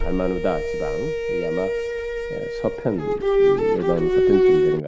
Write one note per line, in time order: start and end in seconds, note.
0.00 2.98 A#4
2.98 3.18 G#4
3.21 3.58 G4
3.58 3.78 A4
3.81 3.97 G4
3.97 4.77 F#4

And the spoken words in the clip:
달마누다 지방 이게 아마 서편 요단 서편쯤 되는 것